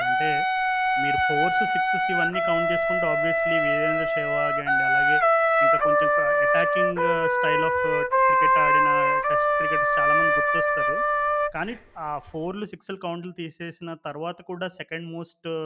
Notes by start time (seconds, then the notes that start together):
0.00 F#5
2.33 E5
4.65 F#5
5.21 E5
5.80 D5
6.97 B4
8.11 C5
9.23 D5